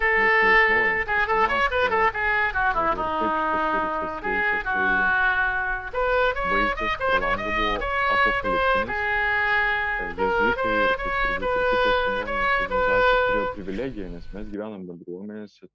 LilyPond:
\new Staff \with { instrumentName = "oboe" } { \time 4/4 \tempo 4 = 142 a'2~ a'8 gis'8 a'8 cis''8 | b'8 a'8 gis'4 fis'8 e'8 dis'4~ | dis'2 gis'4 fis'4~ | fis'2 b'4 cis''4 |
dis''8 c''8 cis''8 dis''4 cis''4. | c''4 gis'2. | ais'4 c''4 cis''4 b'4~ | b'4 cis''4 b'2 | }